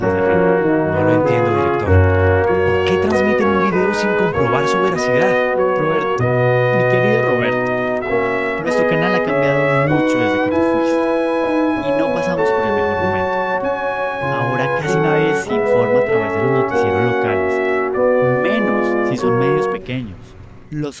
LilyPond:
<<
  \new Staff \with { instrumentName = "trumpet" } { \time 4/4 \tempo 4 = 97 fis'2 gis'4 fis'4 | cis''4 dis''8 cis''8 b'4 cis''4 | dis''4 cis''4 dis''2~ | dis''4 e''4 dis''4 e''4 |
fis''4 gis''2. | a''2 gis''2 | fis''4 e''2 fis''4 | e''4 d''2 cis''4 | }
  \new Staff \with { instrumentName = "horn" } { \time 4/4 cis'4 dis'4 f'4 cis'4 | fis'2 gis'4 fis'4~ | fis'1~ | fis'2 b'4 cis''4 |
b'2. cis''4~ | cis''2.~ cis''8 b'8 | a'4 b'4 a'8 g'8 fis'4~ | fis'2 f'4 fis'4 | }
  \new Staff \with { instrumentName = "trombone" } { \time 4/4 ais4. b4 cis'8 ais4~ | ais4 b8 cis'8 dis'4 cis'4 | b4. ais8 b2 | dis'4 cis'4 gis'2 |
fis'4 e'2. | fis'2. f'4 | cis'4 b4 cis'2~ | cis'4 b4 gis4 ais4 | }
  \new Staff \with { instrumentName = "tuba" } { \time 4/4 fis8 f8 dis4 cis4 fis,4 | fis4 b8 ais8 gis4 ais4 | b4 fis4 b,2 | b4 ais4 b4 cis'4 |
dis'4 e'4. dis'8 cis'8 b8 | a8 gis8 fis4 cis'4 cis4 | fis4 gis4 a4 ais4~ | ais4 b2 fis4 | }
>>